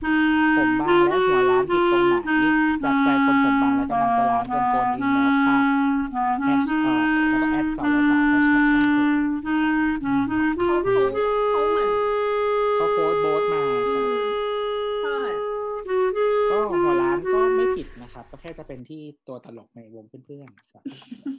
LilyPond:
\new Staff \with { instrumentName = "clarinet" } { \time 4/4 \tempo 4 = 108 dis'4. f'8 fis'4 f'4 | dis'4 cis'2 ais4 | b4 cis'2 b8 cis'8 | dis'2 d'2~ |
d'4 dis'4 cis'8 dis'8 f'8 g'8 | gis'1~ | gis'1~ | gis'8 fis'8 gis'4 f'4 fis'4 | }